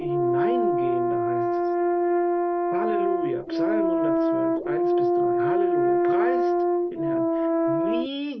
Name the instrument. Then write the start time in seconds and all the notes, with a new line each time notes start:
horn
0.00 F4
3.47 E4
4.64 F4
6.94 E4